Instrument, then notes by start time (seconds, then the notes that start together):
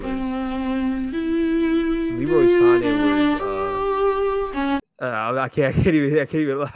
viola
0.02 C4
1.12 E4
2.26 F4
2.82 D4
3.39 G4
4.53 C#4